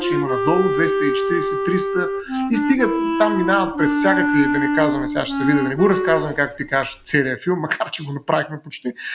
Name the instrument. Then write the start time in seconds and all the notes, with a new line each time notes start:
clarinet
0.00 F4
0.25 G4
2.25 C4
2.50 D4
2.76 E4
3.73 D4
5.25 C#4
5.74 F#4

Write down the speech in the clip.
че има надолу 240-300 и стигат, там минават през всякакви, да не казваме, сега ще се видя, да не го разказваме, както ти кажеш, целият филм, макар че го направихме почти.